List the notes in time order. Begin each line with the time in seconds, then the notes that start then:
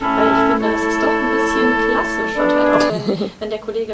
0.00 A2 C#4 E4 A4
0.58 A3 E4 A4 C#5
2.34 B3 D4 D5
2.62 G#4